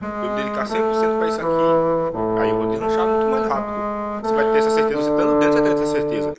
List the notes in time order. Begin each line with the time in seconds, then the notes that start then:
0.01 G#3
0.68 A3
1.40 E3
2.13 A2
2.79 A3
3.53 G#3
4.22 A3
4.91 D3